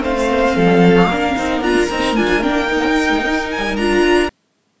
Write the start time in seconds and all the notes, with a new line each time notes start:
0.00 A3 C4 C5 F5
0.55 F3 A4
1.07 A#3 D4 A#4
1.36 C4 D#4
1.60 D4 F4 A#5
1.89 C4 D#4
2.15 D4 F4 G#5
2.41 A#3 D4 G5
2.66 D#4
3.51 G#5
3.76 D4 F4 A#5